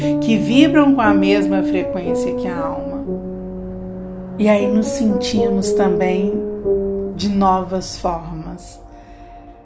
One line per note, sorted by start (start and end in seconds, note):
0.00 0.49 D4
0.49 1.00 C#4
1.03 1.78 D4
1.78 2.03 C#4
2.05 2.55 B3
2.55 3.05 C#4
3.05 4.58 F#3
4.59 4.83 B3
4.83 5.08 C#4
5.08 5.34 B3
5.36 5.60 A#3
5.60 6.62 G#3
6.63 7.14 G3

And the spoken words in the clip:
que vibram com a mesma frequência que a alma. E aí nos sentimos também de novas formas.